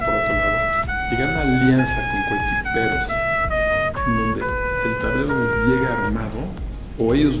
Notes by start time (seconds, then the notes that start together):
0.00 E5
0.87 F#5
1.77 G#5
2.64 F#5
3.08 E5
3.49 D#5
3.94 C#5
4.40 B4
5.28 A#4